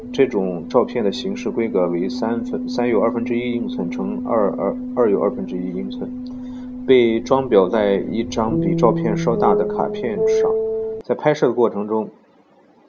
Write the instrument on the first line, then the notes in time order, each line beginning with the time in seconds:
tuba
0.00 B3
8.48 E3
9.31 G#3
10.15 A3